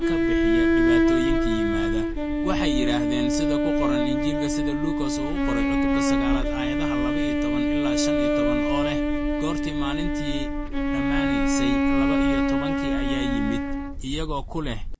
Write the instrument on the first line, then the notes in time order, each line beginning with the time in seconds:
viola
0.00 E4
2.14 D4
5.34 C#4
6.42 D4
10.71 C#4